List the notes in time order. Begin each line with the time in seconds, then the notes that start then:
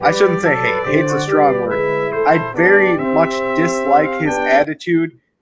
0.00 G3 G4 B4 D5
0.41 F#3 A4
0.64 B4
0.84 D3 G4 C5
1.08 F#4
1.25 G3 G4 B4
1.70 G#3 E4 E5
2.12 A3 A4 C5
2.53 B3 D4 G4 D5
2.97 C4 E5
4.03 F5
4.24 B3 D4 G5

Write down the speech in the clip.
I shouldn't say hate. Hate's a strong word. I very much dislike his attitude